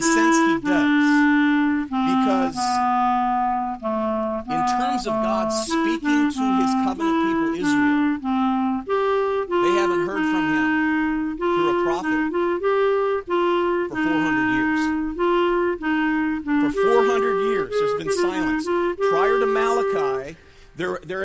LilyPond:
\new Staff \with { instrumentName = "clarinet" } { \time 4/4 \tempo 4 = 95 e'4 d'2 c'4 | b2 a4 b4 | a4 e'8 d'8 c'4 e'4 | d'4 c'4 g'4 f'4 |
dis'2 f'4 dis'8 f'8 | g'4 f'4 dis'2 | f'4 dis'4 d'8 g'4. | gis'8 g'16 f'16 dis'8 f'8 g'2 | }